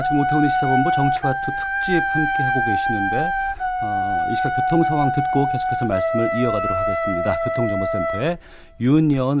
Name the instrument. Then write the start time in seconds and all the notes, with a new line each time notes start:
flute
0.00 F#5
1.20 G5
3.57 F#5
5.89 E5